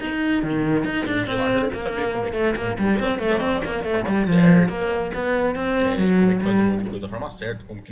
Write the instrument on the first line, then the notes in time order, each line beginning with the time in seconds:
cello
0.00 D#4
0.42 D#3
0.84 D#4
1.06 D4
1.26 C4
1.73 A#3
2.33 A3
2.56 A#3
2.78 G3
2.99 C4
3.19 A3
3.40 C4
3.64 A#3
3.83 A3
4.07 G3
4.26 F3
4.68 A#3
5.14 B3
5.55 C4
5.97 F#3
6.42 G3